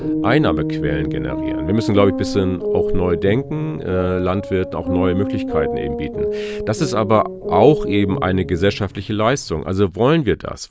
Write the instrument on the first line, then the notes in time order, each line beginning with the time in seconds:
tuba
0.00 D#3
1.28 D#4
1.94 C4
2.58 G#3
3.25 C#3
3.88 C#4
4.84 C4
5.48 A#3
6.12 G#3
6.77 F#3
7.43 G#3
8.08 C#3